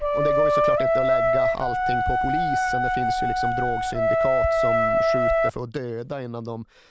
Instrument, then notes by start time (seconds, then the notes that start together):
flute
0.00 D5
0.76 E5
1.59 F#5
3.94 E5